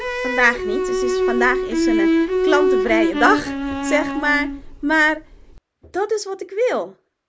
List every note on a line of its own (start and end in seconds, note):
0.00 0.55 B4
0.55 1.69 F#4
1.71 2.28 E4
2.28 2.85 F#4
2.89 3.13 E4
3.13 3.41 D4
3.44 4.58 C#4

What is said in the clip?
Vandaag niet. Dus is, vandaag is een uh, klantenvrije dag, zeg maar. Maar dat is wat ik wil.